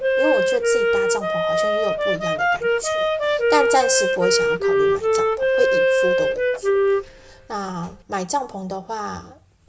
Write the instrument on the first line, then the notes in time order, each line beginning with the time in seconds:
clarinet
0.00 C5
0.60 A#4
1.20 D#5
1.97 D5
2.19 D#5
2.37 F5
2.60 A#4
2.83 D#5
3.19 D5
3.39 A#4
3.78 C5
4.19 A#4
4.59 G4
5.00 A4
5.37 C5
6.36 B4
6.62 G4